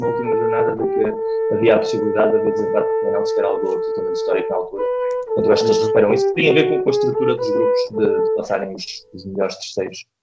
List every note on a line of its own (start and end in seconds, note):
0.00 0.25 A#4
0.25 0.77 A4
0.79 1.06 G4
1.07 4.75 A4
4.75 5.27 B4
5.27 6.06 A4
6.08 6.34 G4
6.34 6.87 F#4
6.87 7.13 G#4
7.13 7.37 A4
7.37 7.90 B4
7.93 8.45 A4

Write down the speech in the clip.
na última jornada de que havia a possibilidade de haver desempate de penaltis, que era algo absolutamente histórico na altura. Portanto, eu acho que eles reparam isso. Tem a ver com, a estrutura dos grupos de, de passarem os, os melhores terceiros